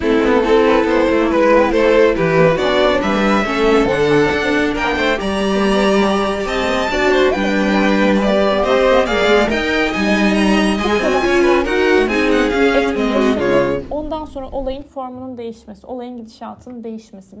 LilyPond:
<<
  \new Staff \with { instrumentName = "violin" } { \time 4/4 \tempo 4 = 139 a'2. b'4 | c''4 b'4 d''4 e''4~ | e''4 fis''2 g''4 | ais''2. a''4~ |
a''4 g''2 d''4 | dis''4 f''4 g''4 gis''4 | ais''4 gis''2 fis''4 | gis''8 fis''8 f''4 dis''4 cis''4 | }
  \new Staff \with { instrumentName = "violin" } { \time 4/4 e'4 a'8 b'8 c''4 b'4 | a'4 g'4 fis'4 b'4 | a'2. ais'8 c''8 | d''2. dis''4 |
d''8 c''8 b'2. | c''4 d''4 dis''2~ | dis''2 cis''8 b'8 ais'4 | gis'2~ gis'8 fis'8 f'4 | }
  \new Staff \with { instrumentName = "viola" } { \time 4/4 c'4 e'2.~ | e'2 d'2 | cis'4 d'2. | g'1 |
fis'4 d'2 g'4~ | g'4 gis'4 ais'4 dis'4~ | dis'4 gis'8 fis'8 f'4 fis'4 | dis'4 cis'4 c'4 gis4 | }
  \new Staff \with { instrumentName = "cello" } { \time 4/4 a8 b8 c'4 b8 a8 gis4 | a4 e4 b4 g4 | a4 d4 d'4 ais8 a8 | g2. c'4 |
d'4 g2. | c'4 ais8 gis8 dis'4 g4~ | g4 gis8 c'8 cis'4 dis'4 | c'4 cis'4 gis4 cis4 | }
>>